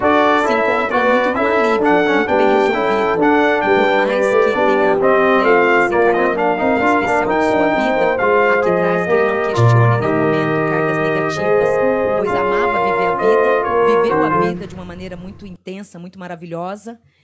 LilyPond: <<
  \new Staff \with { instrumentName = "trumpet" } { \time 4/4 \tempo 4 = 132 d''4 e''4 d''4 e''4 | fis''4 g''2 fis''4 | g''4 d''2 dis''4 | f''4 d''8 dis''8 f''2 |
g''2 f''4 dis''4~ | dis''4 d''4 dis''2~ | dis''2. f''4~ | f''4 dis''4 cis''4 c''4 | }
  \new Staff \with { instrumentName = "horn" } { \time 4/4 a'2 b'4 a'4~ | a'4 g'4 a'2 | b'2 g'2 | f'2 ais'2~ |
ais'4 c''2. | ais'1~ | ais'4 c''2 gis'4 | ais'4 c''4 ais'4. a'8 | }
  \new Staff \with { instrumentName = "trombone" } { \time 4/4 fis'4 e'4 fis'4 e'4 | d'8 cis'8 d'4 e'4 d'4~ | d'4 g'4 d'4 c'4~ | c'4 ais8 c'8 d'8 dis'8 f'8 d'8 |
dis'2 f'4 gis'4 | g'4 f'4 g'2~ | g'4 gis'2 f'4~ | f'2. fis'8 f'8 | }
  \new Staff \with { instrumentName = "tuba" } { \time 4/4 d'4 cis'4 b4 cis'4 | d'4 b4 cis'4 d'4 | g4. a8 b4 c'4 | a4 ais4. c'8 d'8 ais8 |
dis'8 d'8 c'8 ais8 gis4 f4 | ais4 ais,4 dis2~ | dis4 gis8 ais8 c'8 gis8 cis'4~ | cis'4 a4 ais4 dis8 f8 | }
>>